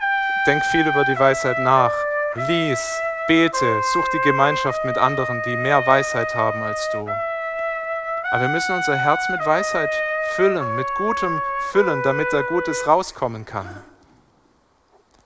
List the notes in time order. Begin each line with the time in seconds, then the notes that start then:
0.00 G5
1.16 E5
1.75 D5
2.36 E5
3.52 C5
4.68 D#5
7.06 E5
8.24 F#5
9.39 D#5
10.58 C#5
11.74 B4